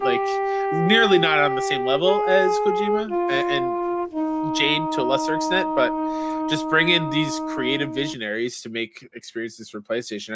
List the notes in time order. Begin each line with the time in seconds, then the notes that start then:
0.00 G4
2.02 G#4
3.05 F4
4.07 D#4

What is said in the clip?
Like nearly not on the same level as Kojima and, and Jade to a lesser extent, but just bring in these creative visionaries to make experiences for PlayStation.